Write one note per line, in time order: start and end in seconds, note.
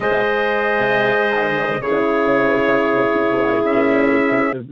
0.00 1.80 G#3
0.00 1.81 G#4
0.00 1.82 C5
0.00 1.81 D#5
1.80 3.62 C#3
1.80 4.53 E4
1.80 4.53 G#4
1.80 3.63 C#5
3.63 4.53 C#4
3.63 4.53 E5